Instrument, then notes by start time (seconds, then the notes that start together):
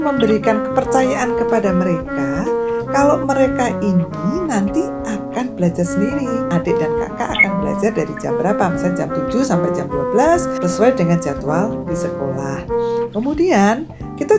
bassoon
0.00 C#4
0.41 C4
0.84 A#3
1.02 G#3
1.22 A#3
1.63 C4
2.05 C#4
2.43 A#3
2.85 C4
3.26 C#4
3.66 F#3
4.10 G#3
4.49 C#3
5.82 C#4
6.23 C4
6.66 A#3
7.06 G#3
7.45 G3
7.86 G#3
8.27 A#3
8.47 C4
8.65 C#4
9.08 C4
9.49 F3
9.88 B3
10.30 C4
11.44 C3
11.84 F3
12.67 A#3